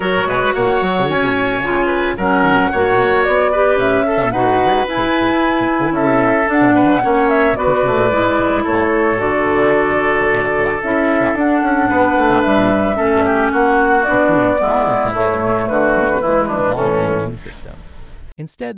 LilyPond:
<<
  \new Staff \with { instrumentName = "flute" } { \time 4/4 \tempo 4 = 111 cis''4 fis''4 gis''2 | fis''2 d''4 e''4 | fis''4 gis''2 e''4 | fis''4. e''8 d''2 |
cis''4 d''2. | e''4 fis''2 e''4~ | e''4 fis''4 d''2 | cis''4 b'2 a'4 | }
  \new Staff \with { instrumentName = "oboe" } { \time 4/4 ais'8 b'8 cis''2~ cis''8 b'8 | ais'4 cis''4. b'4 a'8 | b'2. a'4~ | a'8 b'8 cis''4 b'2 |
a'1~ | a'2 b'2 | a'8 g'8 fis'2 e'4~ | e'4 fis'4 e'8 d'8 cis'4 | }
  \new Staff \with { instrumentName = "clarinet" } { \time 4/4 fis'2. f'4 | cis'4 fis'4. g'4 a'8 | fis'4 e'2. | d'4 cis'4 fis'4 e'4~ |
e'4 fis'2. | e'4 d'2. | cis'2 d'4 b4 | a2 gis4 e4 | }
  \new Staff \with { instrumentName = "bassoon" } { \time 4/4 fis8 gis8 ais8 fis8 cis'4 cis4 | fis4 ais4 b4 cis'4 | dis'4 e'2 cis'4 | d'4 ais4 b8 a8 gis4 |
a4 d2. | cis'4 d'8 cis'8 b8 a8 g4 | a4 ais4 b4 gis4 | a4 d4 e4 a,4 | }
>>